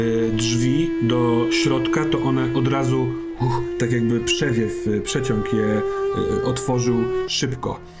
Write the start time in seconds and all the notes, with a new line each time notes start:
0.00 E4
3.38 F4
5.05 G4
6.73 F#4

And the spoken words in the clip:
drzwi do środka, to one od razu, uch, tak jakby przewiew, przeciąg je otworzył szybko.